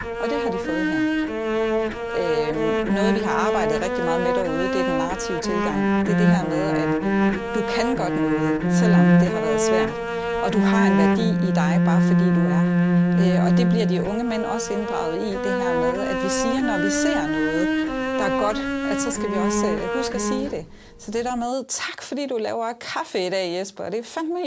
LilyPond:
\new Staff \with { instrumentName = "cello" } { \time 4/4 \tempo 4 = 94 ais4 dis'4 a4 ais4 | a8 g8 a4 b4 c'4 | ais8 gis8 g8 f8 dis4 g8 ais8~ | ais8 dis4 f4 a4 ais8~ |
ais8 g4 f2~ f8~ | f2 ais2 | b4 c'4 d'4 dis'4 | c'4 cis'4 gis4 ais8 gis8 | }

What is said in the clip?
Og det har de fået her. Øh, noget, vi har arbejdet rigtig meget med derude, det er den narrative tilgang. Det er det her med, at du kan godt noget, selvom det har været svært. Og du har en værdi i dig, bare fordi du er. Øh, og det bliver de unge mænd også inddraget i, det her med, at vi siger, når vi ser noget, der er godt, at så skal vi også øh, huske at sige det. Så det der med, tak fordi du laver kaffe i dag, Jesper, det er fandme